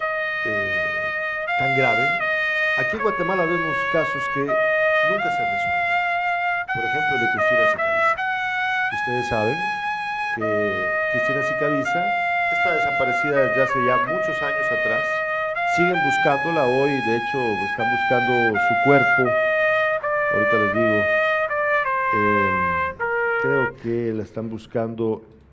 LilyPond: \new Staff \with { instrumentName = "trumpet" } { \time 4/4 \tempo 4 = 81 dis''2 f''4 dis''4 | cis''2 dis''4 f''4~ | f''4 fis''4 dis''8 e''8 fis''4 | gis''2 dis''2 |
f''2 dis''8 cis''8 dis''4~ | dis''4 f''8 g''8 gis''2 | g''4 f''4 dis''4 d''4 | dis''4 d''8 c''4. ais'4 | }